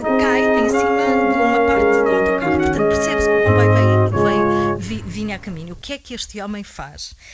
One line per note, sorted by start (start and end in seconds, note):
0.00 0.68 D#4
0.00 1.38 G#4
0.00 0.71 D#5
0.07 0.70 C4
0.70 1.04 C#4
0.70 3.43 C#4
0.70 2.05 F5
1.05 1.37 C4
1.37 1.71 A#3
1.37 2.42 A#4
1.75 2.09 G#3
2.05 2.41 F#3
2.05 2.39 D#5
2.41 2.74 D#3
2.41 2.75 F#4
2.41 2.58 F5
2.59 2.76 F#5
2.74 3.42 G#3
2.74 3.77 G#4
2.74 4.11 D#5
3.43 4.13 G#2
3.43 4.10 C4
3.77 4.11 F#4
4.10 4.82 C#3
4.10 4.79 G#3
4.10 4.81 F4
4.10 4.79 C#5